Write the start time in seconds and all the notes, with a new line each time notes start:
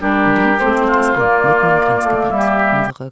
0.00 G3 D4 G4 A#4
0.58 A3 C4 C5
0.86 F4
1.14 A#3 D5
2.03 A3
2.29 G3 E5
2.36 G4